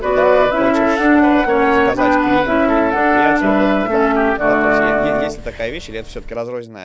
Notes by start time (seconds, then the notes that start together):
0.00 B3 F#4 B4 D5
0.50 C#4 E4 E5
0.73 A4
0.96 D4 F#5
1.22 B4
1.45 A#3 C#4 C#5
1.93 B3 D4 B4 G5
2.20 F#5
2.45 C#4 E4 E5
2.68 A4
2.91 D4 F#5
3.40 G3 B4 E5
3.86 A3 C#4 A4
4.15 G4
4.37 D3 A3 F#4 D5